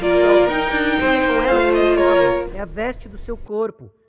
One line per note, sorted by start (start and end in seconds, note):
0.00 0.48 A#3
0.00 0.49 F4
0.00 0.99 A#4
0.00 0.49 D5
0.48 0.71 D#4
0.48 1.47 D#4
0.48 1.46 G5
0.71 0.96 D4
0.99 1.24 C4
0.99 1.97 C5
1.24 1.49 A#3
1.46 1.97 A3
1.46 2.48 F4
1.46 1.71 F5
1.74 1.96 D#5
1.96 2.47 A#3
1.96 2.47 A#4
1.96 2.45 C#5